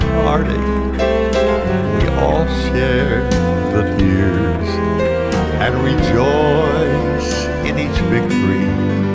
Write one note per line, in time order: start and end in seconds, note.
0.00 0.45 A3
0.47 0.93 G#3
0.96 1.36 A3
1.36 1.59 G#3
1.64 1.84 F#3
1.84 2.06 G#3
2.06 2.29 A#3
2.32 4.15 B3
4.15 4.59 A#3
4.59 5.06 G#3
5.06 5.53 A#3
5.57 7.84 B3
7.84 8.30 A#3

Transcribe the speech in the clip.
heartache, we all share the tears and rejoice in each victory